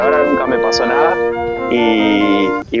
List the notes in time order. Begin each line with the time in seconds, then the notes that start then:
0.00 A3 C4 F4 C5
0.44 A#3 D5
1.32 F5
1.56 C4
1.75 D4 A#4
1.97 C4 D#4 A4
2.20 D4 F4 A#4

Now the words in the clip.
ahora nunca me pasó nada y,